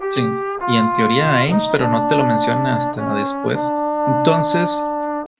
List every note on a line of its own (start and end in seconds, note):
0.00 0.58 G4
0.60 1.47 F4
1.49 1.78 D#4
1.80 2.96 D4
2.96 3.53 C#4
3.53 5.26 D4